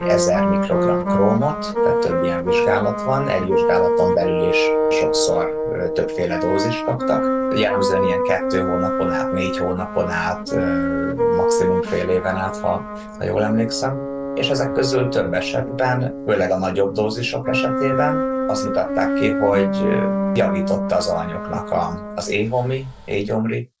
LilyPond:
\new Staff \with { instrumentName = "bassoon" } { \time 4/4 \tempo 4 = 86 f8 g8 f8 g8 gis8 ais8 c'8 ais8 | gis4 ais4 dis2~ | dis4 dis'4 c'4 b4 | c'2 gis4 cis'4 |
ais4 gis2 cis4~ | cis1~ | cis4 c'2 cis'4 | g2 gis2 | }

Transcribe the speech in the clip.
1000 mikrogram krómot, tehát több ilyen vizsgálat van. Egy vizsgálaton belül is sokszor többféle dózis kaptak. Jellemzően ilyen kettő hónapon át, négy hónapon át, maximum fél éven át, ha, ha jól emlékszem. És ezek közül több esetben, főleg a nagyobb dózisok esetében, azt mutatták ki, hogy javította az alanyoknak a, az éhomi, égyomri